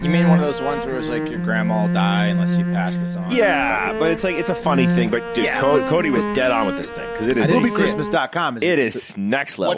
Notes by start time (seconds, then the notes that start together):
0.01 F3
0.44 A#3
0.90 D#3
1.35 F3
3.30 C#4
3.76 A3
4.19 A#3
4.63 F3
5.09 A#3
5.52 C4
5.96 G#3
6.38 C#4
6.84 A#3
7.29 G#3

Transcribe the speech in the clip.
You mean one of those ones where it's like your grandma will die unless you pass this on? Yeah, but it's like it's a funny thing. But dude, Yeah, Co- but- Cody was dead on with this thing because it is didn't see it. boobychristmas.com is it is next level.